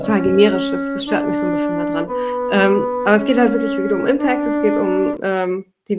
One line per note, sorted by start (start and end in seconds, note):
0.00 1.03 C#4
1.05 2.07 D4
2.07 3.10 B3
3.12 4.16 C#4
4.18 5.17 D4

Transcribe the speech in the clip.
total generisch, das, das, stört mich so ein bisschen daran. Ähm, aber es geht halt wirklich, es geht um Impact, es geht um ähm, die